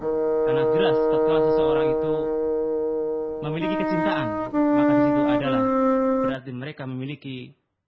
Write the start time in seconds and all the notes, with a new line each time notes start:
0.00 D#3
3.59 D#4
4.52 D4
5.43 C4